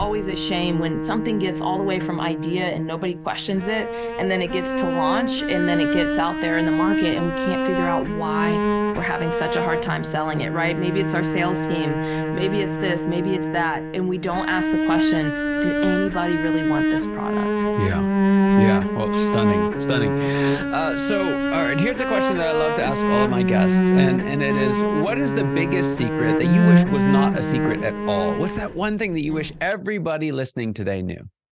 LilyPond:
\new Staff \with { instrumentName = "cello" } { \time 4/4 \tempo 4 = 67 dis1 | ais4 c'4 d'4 dis'4 | c'4 gis4 ais4 dis4~ | dis1 |
dis'4 d'4 dis'4 gis4 | g4 gis4 cis4 cis'4~ | cis'8 c'8 ais8 gis8 fis4 gis4 | cis4 dis8 f8 g8 dis8 gis4 | }